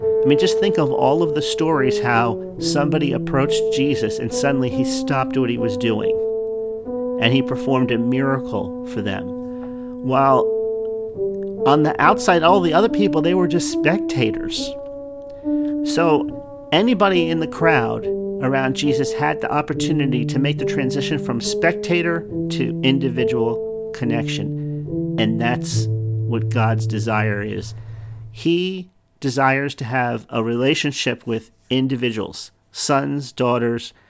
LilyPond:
\new Staff \with { instrumentName = "tuba" } { \time 4/4 \tempo 4 = 70 a2 gis8 fis8 e4 | a4 b8 c'4 b8 a4 | b1 | a4 g8 a8 b8 c'8 d'4 |
e'4 cis'4 d'4 cis'4 | b8 a8 g4 a4 d4 | g4 gis4 e4 a4 | d4 e4 a,2 | }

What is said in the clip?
I mean, just think of all of the stories how somebody approached Jesus and suddenly he stopped what he was doing and he performed a miracle for them. While on the outside, all the other people, they were just spectators. So anybody in the crowd around Jesus had the opportunity to make the transition from spectator to individual connection. And that's what God's desire is. He desires to have a relationship with individuals, sons, daughters.